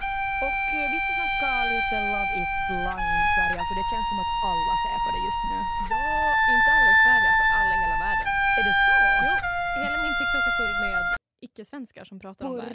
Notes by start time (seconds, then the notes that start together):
0.00 G5
2.97 G#5
3.58 A#5
5.90 A5
8.25 G5
9.42 F5